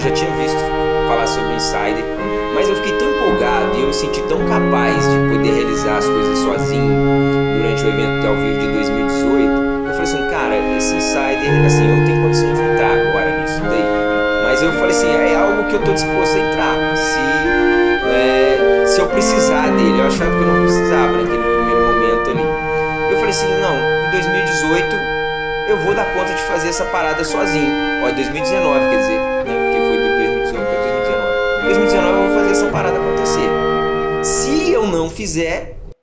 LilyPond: <<
  \new Staff \with { instrumentName = "oboe" } { \time 4/4 \tempo 4 = 55 ais'2 c''2 | cis''4 dis''4 f''2~ | f''4 fis''8 gis''2 g''8~ | g''8 f''2 g''4.~ |
g''4. f''8 dis''8 d''8 dis''8 d''8~ | d''8 g''2.~ g''8~ | g''8 f''8 g''4 gis''4 g''4 | f''2 dis''2 | }
  \new Staff \with { instrumentName = "horn" } { \time 4/4 g'2 gis'2~ | gis'1~ | gis'2~ gis'8 ais'4.~ | ais'8 c''4 ais'2~ ais'8~ |
ais'8 dis''8 d''8 c''8 ais'8 a'4 ais'8~ | ais'1~ | ais'2 c''4 g'4 | c''4 ais'8 gis'8 g'2 | }
  \new Staff \with { instrumentName = "viola" } { \time 4/4 dis'1 | cis'4. c'8 cis'2~ | cis'4. dis'4 f'4. | dis'4. d'4 dis'4. |
f'8 g'4 c'4 f'4.~ | f'8 dis'2.~ dis'8~ | dis'1~ | dis'4 d'4 ais2 | }
  \new Staff \with { instrumentName = "double bass" } { \time 4/4 dis2 gis4 fis4 | f8 cis8 gis4 cis2 | cis'4. c'4 d4 dis8~ | dis8 gis4 ais4 dis4 dis'8 |
d'8 c'8 ais8 a8 g8 f4 ais8~ | ais8 dis2.~ dis16 dis'16~ | dis'4 d'4 c'4 ais4 | gis4 ais4 dis2 | }
>>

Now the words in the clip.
já tinha visto falar sobre o Insider, mas eu fiquei tão empolgado e eu me senti tão capaz de poder realizar as coisas sozinho durante o evento ao vivo de 2018, que eu falei assim, cara, esse Insider, assim, eu não tenho condição de entrar agora nisso daí. Mas eu falei assim, é, é algo que eu estou disposto a entrar, se, né, se eu precisar dele. Eu achava que eu não precisava naquele primeiro momento ali. E eu falei assim, não, em 2018 eu vou dar conta de fazer essa parada sozinho. Ó, 2019, quer dizer, né? Porque foi de 2018 para 2019. 2019 eu vou fazer essa parada acontecer. Se eu não fizer,